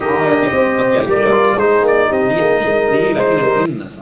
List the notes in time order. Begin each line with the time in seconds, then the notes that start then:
0.00 D#4 G4 A#4 D#5
0.24 D4
0.50 C4 C5
1.06 G3 A#4 D5
1.31 F4
1.55 G#3 D#4 G#4 C5
1.81 A#3 D5
2.07 C4 G4 D#5
2.37 A#3 G#4
2.64 G#3 A#4
2.91 G3
3.14 G#3 C5
3.41 G3 A#4